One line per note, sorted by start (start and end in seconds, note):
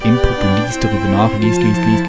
0.00 0.70 B3
0.00 0.36 G4
0.00 0.68 D5
0.00 1.40 G5
0.36 0.70 D4
0.68 1.41 C4
0.68 1.38 E4
0.68 2.07 C5
1.38 2.08 F3
1.38 1.73 F4
1.38 2.08 A5
1.74 2.08 E4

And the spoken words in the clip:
Input, du liest darüber nach, liest, liest, liest,